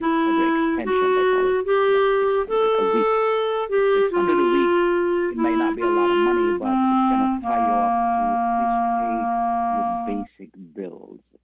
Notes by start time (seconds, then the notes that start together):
0.00 E4
0.83 F#4
1.64 G4
2.47 A4
3.69 G4
4.10 F4
5.34 E4
5.78 F4
6.59 C4
7.40 A#3